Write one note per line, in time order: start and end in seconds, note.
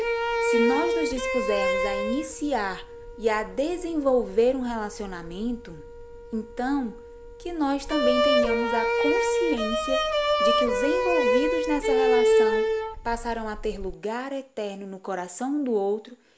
0.00 1.12 A#4
1.16 2.28 C5
2.29 7.89 A#4
7.90 8.44 D5
8.44 9.56 A#4
9.57 10.12 D#5
10.12 10.67 D5
10.67 11.79 B4
11.82 12.94 A4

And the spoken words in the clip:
Se nós nos dispusermos a iniciar e a desenvolver um relacionamento, então que nós também tenhamos a consciência de que os envolvidos nessa relação passarão a ter lugar eterno no coração do outro